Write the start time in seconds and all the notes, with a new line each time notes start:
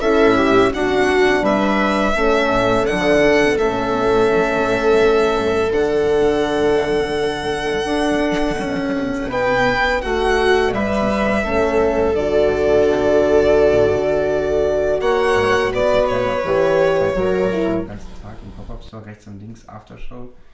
0.00 C#4 E4 A4 E5
0.36 G4
0.73 D4 F#4 F#5
1.42 G3 B4 E5
2.15 A3 C#4 A4
2.86 D3 D4 F#5
3.57 A3 C#4 E5
5.70 D3 D4 F#5
7.84 D4
8.58 C#4
9.29 B3 B4 G5
10.01 A3 F#4 F#5
10.72 G3 B4 E5
11.43 A3 C#4 A4
12.13 D3 F#4 D5
15.00 A#3 C#5 F#5
15.71 B3 B4 D5
16.07 C#5
16.43 E3 G4
17.14 F#3 F#4 A#4
17.52 E4